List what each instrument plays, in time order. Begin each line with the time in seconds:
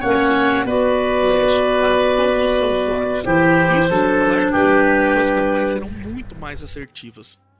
0.00 tuba A#3, clarinet C#4 F#5, oboe C#5
0.64 tuba B3, clarinet F#4 D5, oboe B4
3.24 tuba E3, clarinet E4 C5, oboe G4
3.89 tuba F#3, clarinet D4, oboe A4
4.52 tuba G3, oboe G4, clarinet B4